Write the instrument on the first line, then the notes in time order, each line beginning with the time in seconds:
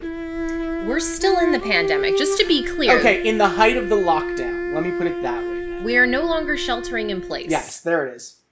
viola
0.01 E4
1.20 F4
1.60 G4
2.40 F4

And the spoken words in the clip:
we're still in the pandemic, just to be clear. Okay, in the height of the lockdown. Let me put it that way then. We are no longer sheltering in place. Yes, there it is.